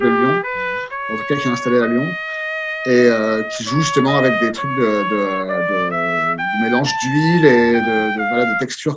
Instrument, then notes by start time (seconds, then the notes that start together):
trumpet
0.00 G4
0.43 B4
0.90 C#5
1.81 D#5
3.65 C#5
4.07 D#5
4.56 C#5
5.48 D5
5.90 E5
6.37 G5
6.84 A5
7.73 G5
8.17 F5